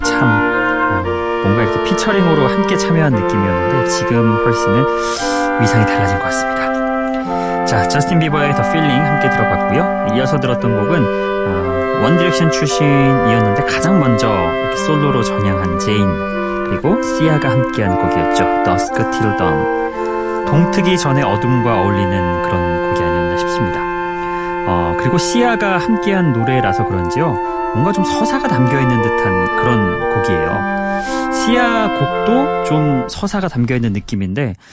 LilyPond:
<<
  \new Staff \with { instrumentName = "flute" } { \time 4/4 \tempo 4 = 58 ais'8 c''8 d''4 ais'4 c''4 | d''4 f''4 e''4 f''4 | d''2.~ d''16 e''8.~ | e''16 f''4 e''4 d''4.~ d''16~ |
d''16 c''4 f''4 g''4 a''8.~ | a''1~ | a''4. g''8 a''2~ | a''4 g''4. f''4. | }
  \new Staff \with { instrumentName = "oboe" } { \time 4/4 f'4 ais'2 a'4 | ais'4 g'2 a'4 | g'2~ g'16 b'4 c''8.~ | c''16 d''4 c''2 b'8.~ |
b'16 c''4 a'4 c''4.~ c''16~ | c''1~ | c''2. d''4~ | d''2 c''2 | }
  \new Staff \with { instrumentName = "clarinet" } { \time 4/4 d'8 dis'8 f'4 g'4 f'4~ | f'4 d'4 c'2 | b2~ b16 g'4.~ g'16~ | g'2.~ g'8. f'16~ |
f'16 e'4 f'4 e'4 f'8.~ | f'1~ | f'1~ | f'2 e'4 a'4 | }
  \new Staff \with { instrumentName = "bassoon" } { \time 4/4 ais,4 ais8 a8 g4 f4 | ais4 b4 c'4 f4 | g2.~ g16 c'8.~ | c'16 b4 c'4 g4.~ g16~ |
g16 c'4 d'4 c'8 ais8 a8 g16~ | g16 f2.~ f8.~ | f4 f'4. e'8 d'8 c'8 | ais8 a8 ais8 g8 c'4 f4 | }
>>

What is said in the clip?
참 어, 뭔가 이렇게 피처링으로 함께 참여한 느낌이었는데 지금 헐시는 위상이 달라진 것 같습니다. 자, 저스틴 비버의 The Feeling 함께 들어봤고요. 이어서 들었던 곡은 아, 원디렉션 출신이었는데 가장 먼저 이렇게 솔로로 전향한 제인 그리고 시아가 함께한 곡이었죠. Till Dawn. 동트기 전에 어둠과 어울리는 그런 곡이 아니었나 싶습니다. 어, 그리고 시아가 함께한 노래라서 그런지요. 뭔가 좀 서사가 담겨 있는 듯한 그런 곡이에요. 시아 곡도 좀 서사가 담겨 있는 느낌인데